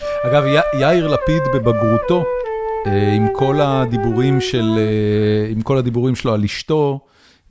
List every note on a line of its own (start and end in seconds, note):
0.00 0.79 D5
0.79 1.00 E5
1.00 1.21 D5
1.21 1.62 C5
1.63 2.02 D5
2.02 2.43 B4
2.43 2.84 A4
2.84 3.67 G4
3.68 3.89 A4
3.91 4.09 G4
4.09 4.50 F#4
4.54 4.95 E4